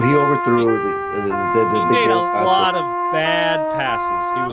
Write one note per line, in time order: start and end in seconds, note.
0.00 0.63 F4
0.66 1.30 G4
1.30 3.23 F4
3.23 3.85 D#4
3.85 4.50 F4